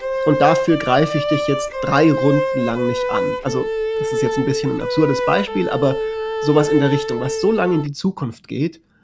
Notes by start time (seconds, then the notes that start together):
0.00 C5
0.68 D5
1.72 C5
2.73 B4
3.45 A4
4.79 B4
5.46 A4